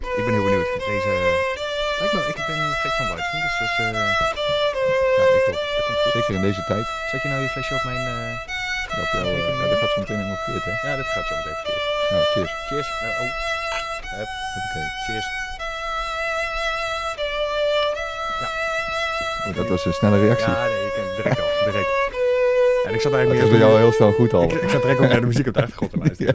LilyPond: \new Staff \with { instrumentName = "violin" } { \time 4/4 \tempo 4 = 76 b'4 c''4 d''4 e''4 | f''4 e''8 d''8 c''4 d''4 | e''2~ e''8. fis''8 e''8 d''16~ | d''8. e''2 d''4 e''16~ |
e''4.~ e''16 fis''2 e''16~ | e''4.~ e''16 d''4 e''4~ e''16~ | e''8. cis''2~ cis''16 d''8 cis''8 | b'4 a'2 b'4 | }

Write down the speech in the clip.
Ik ben heel benieuwd. Deze... Lijkt me, ik ben gek van Weizen, dus dat, is, Ja, ik ook. dat komt goed. Zeker in deze tijd. Zet je nou je flesje op mijn... eh, Ja, op jouw, eh, ja, dit niet? gaat zo meteen helemaal verkeerd, hè? Ja, dit gaat zo meteen verkeerd. Nou, cheers. Cheers. Nou, oh. Hup. Oké. Cheers. Oh, dat was een snelle reactie. Ja, nee, ik ken direct al. Direct. En ik zat het eigenlijk is meer bij op jou de- heel snel goed al. ik, ik zat direct ook naar de muziek op de achtergrond te luisteren.